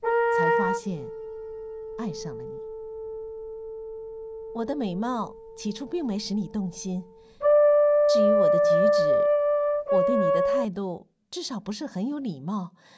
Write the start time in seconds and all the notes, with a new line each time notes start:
0.02 A#4
0.82 A4
7.40 D5
9.86 C#5